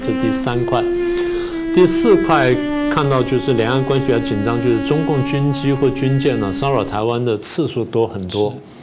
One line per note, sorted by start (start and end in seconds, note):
0.00 0.48 C4
0.53 1.51 F4
1.51 2.50 E4
2.50 2.99 D4
2.99 6.99 C#4